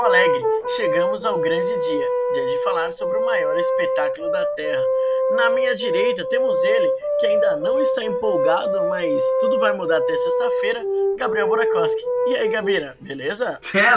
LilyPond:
\new Staff \with { instrumentName = "horn" } { \time 4/4 \tempo 4 = 150 b'4 a'8 b'8 c''4 b'4~ | b'2.~ b'8 c''8~ | c''2~ c''8 d''4 c''8~ | c''2~ c''8 b'4 c''8~ |
c''4. d''4. c''4 | b'8 c''4 d''4 c''4.~ | c''8 b'2~ b'8 g'4 | a'2 b'4 a'8 g'8 | }